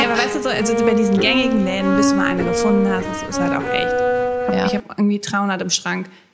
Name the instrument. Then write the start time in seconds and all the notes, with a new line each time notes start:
double bass
0.00 G#3
0.59 A#3
1.21 C4
1.78 C#4
2.41 A#3
3.01 D#4
3.31 C#4
3.62 B3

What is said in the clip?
Nee, aber weißt du so, also bei diesen gängigen Läden, bis du mal eine gefunden hast, das ist halt auch echt. Hab, ja. Ich habe irgendwie 300 im Schrank